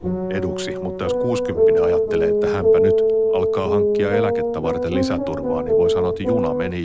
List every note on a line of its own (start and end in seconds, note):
0.03 1.03 F#3
1.03 1.54 B3
1.55 2.06 A3
2.06 2.58 G#3
2.61 3.63 A3
3.63 4.10 G#3
4.10 4.61 A#3
4.63 4.89 B3
4.92 5.17 C4
5.17 5.43 C#4
5.43 5.67 B3
5.67 6.18 A3
6.24 6.71 B3